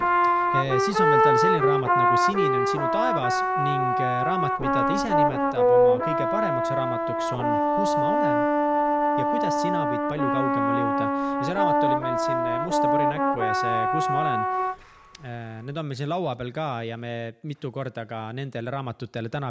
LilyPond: \new Staff \with { instrumentName = "trombone" } { \time 4/4 \tempo 4 = 130 f'4. g'8 a'4. g'8 | f'4 g'4 e'4 fis'4~ | fis'2 cis'4 d'8 cis'8 | b4 e'2. |
d'1~ | d'2 cis'2~ | cis'4 d'4 e'4. d'8~ | d'8 cis'8 fis'2. | }